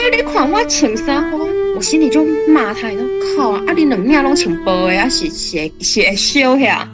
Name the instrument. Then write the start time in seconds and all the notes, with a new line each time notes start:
viola
0.00 D4
0.94 E4
1.35 G4
1.85 A4
2.71 G4
4.06 F4
4.49 E4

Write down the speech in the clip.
你看我穿衫，我讲我心里就骂他，你说靠啊！啊，你两面拢穿薄的，啊是是是会烧呀。